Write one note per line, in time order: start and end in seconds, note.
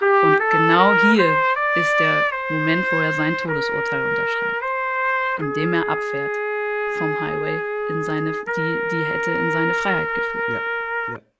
0.01 0.39 G4
0.39 0.77 A4
0.77 1.15 A#4
1.17 1.55 C5
1.55 2.31 D5
2.31 3.47 C5
3.48 4.61 A#4
4.61 5.38 C5
5.40 8.46 G#4
8.46 11.15 A#4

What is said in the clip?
Und genau hier ist der Moment, wo er sein Todesurteil unterschreibt, indem er abfährt vom Highway in seine, die, die hätte in seine Freiheit geführt. Ja, ja,